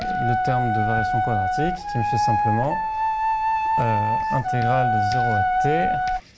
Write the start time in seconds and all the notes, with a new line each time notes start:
0.00 F#5
1.78 G#5
2.68 A5
4.42 F#5